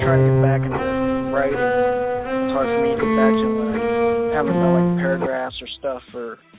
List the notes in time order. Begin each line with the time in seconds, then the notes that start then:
0.00 C3
0.77 C4
1.53 B3
2.25 C4
2.61 A#3
3.00 A3
3.76 A#3
4.47 F3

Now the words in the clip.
trying to get back into writing, and it's hard for me to get back to it when I haven't done like paragraphs or stuff for